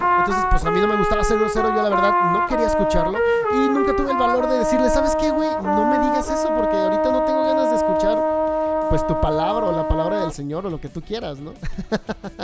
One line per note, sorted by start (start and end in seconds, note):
0.00 0.30 F4
0.30 0.61 F#4
0.64 1.55 G#4
1.55 1.87 F#4
1.91 2.50 F4
2.50 3.12 D#4
3.14 3.44 A#4
3.44 3.75 G#4
3.75 4.06 G4
4.08 4.38 F4
4.38 5.63 D#4
5.64 6.26 D4
6.26 10.32 D#4